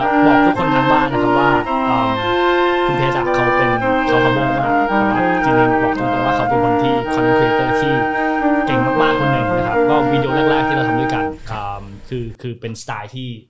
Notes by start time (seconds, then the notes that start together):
0.00 D4 A#4 G5
0.54 C4 D#4 C5 A5
1.10 D4 F4 A#4 A#5
1.64 C4 E4 C5
2.15 F4 A5
3.21 B3 D5 G5
3.80 C4 D#4 C5
4.06 A#3
4.33 G#3 F5
4.63 D4 A#4
4.87 G3 D#4 G5
5.14 F3 G#4
5.40 D#3 A#4
5.69 G4
5.94 G#3 C5 F5
6.48 A#3 D4 A#4
7.01 D#3 D#4 G5
8.11 D#4
8.40 D4
8.65 C4 C5
8.93 A#3
9.18 G#3 F5
9.47 F3
9.71 A#3 D4 A#4
10.26 D#3 D#4 G5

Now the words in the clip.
บอกทุกคนทางบ้านนะครับว่าอืมคุณเพชรอะเขาเป็น เขา humble มาก แต่ว่าจริงๆ บอกตรงๆว่าเขาเป็นคนที่ content creator ที่ เก่งมากๆคนหนึ่งนะครับ ก็วิดีโอแรก ๆที่เราทำด้วยกันอืมคือคือเป็นสไตล์ที่